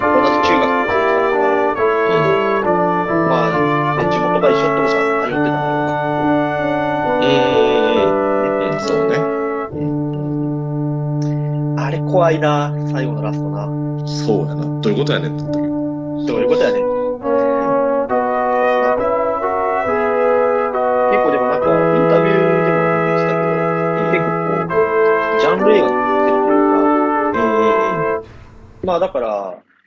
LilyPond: <<
  \new Staff \with { instrumentName = "trumpet" } { \time 4/4 \tempo 4 = 68 d''2 cis''4 d''4~ | d''4 e''4 fis''2~ | fis''4 e''2 fis''4~ | fis''1~ |
fis''1~ | fis''8 dis''4 e''2 dis''8~ | dis''8 e''2.~ e''8 | c''4 d''4 a'4 c''4 | }
  \new Staff \with { instrumentName = "horn" } { \time 4/4 a'4 g'4 a'2~ | a'1 | b'2 a'2~ | a'1~ |
a'2~ a'8 b'4 cis''8~ | cis''8 b'4. ais'8 b'4.~ | b'1 | a'4 fis'8 g'4 fis'16 gis'16 a'4 | }
  \new Staff \with { instrumentName = "trombone" } { \time 4/4 f'4 e'8 d'8 e'4 d'8 e'8 | f'8 d'8 cis'4 d'2~ | d'2 cis'4 d'4~ | d'1~ |
d'2.~ d'8 cis'8~ | cis'8 fis'4 e'8 fis'8 gis'4 fis'8~ | fis'8 gis'2.~ gis'8 | e'4 d'2 e'4 | }
  \new Staff \with { instrumentName = "tuba" } { \time 4/4 d'8 c'8 ais4 a8 g8 f8 e8 | d8 f8 a4 d4 d'8 cis'8 | b8 a8 g4 a4 d4~ | d1~ |
d4. d'4 b4 ais8~ | ais8 b4 cis'4 b4.~ | b8 e2.~ e8 | a4 b4 d'4 a4 | }
>>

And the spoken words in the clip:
同じ中学って言ってたから、うん。まあね、地元が一緒ってことは通ってたんやろうな。うんうんあのね。うん。うん、そうね。うんうん。あれ怖いな、最後のラストな。そうやな。どういうことやねんってなったけど。どういうことやねん。うん。そうやな。結構でもなんか、インタビューでも言ってたけど、うん、結構こう、ジャンル映画に振ってるというか、うんうんうん。まあだから、